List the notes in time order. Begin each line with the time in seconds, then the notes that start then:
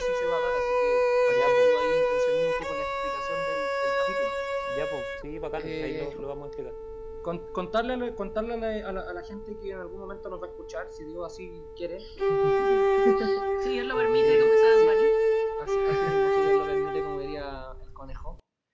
0.00 B4
2.62 C#5
5.21 A4
12.19 G4
13.91 A4
15.65 G4